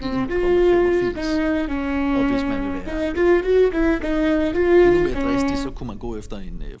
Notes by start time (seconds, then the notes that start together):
0.00 C4
0.29 F4
1.15 D#4
1.68 C#4
2.86 D#4
3.15 F4
3.43 F#4
3.72 E4
4.02 D#4
4.54 F4
5.14 C#4